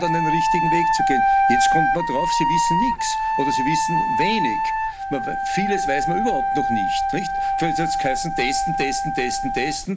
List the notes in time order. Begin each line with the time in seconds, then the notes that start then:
0.00 A5
0.98 G5
1.97 A#5
2.97 A5
4.91 G5